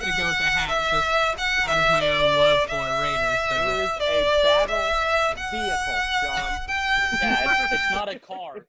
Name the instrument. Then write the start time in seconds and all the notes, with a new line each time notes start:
violin
0.00 F#5
0.68 E5
1.38 F#5
1.67 E5
2.00 D5
2.67 E5
3.99 D5
4.68 E5
5.36 F#5
6.67 G5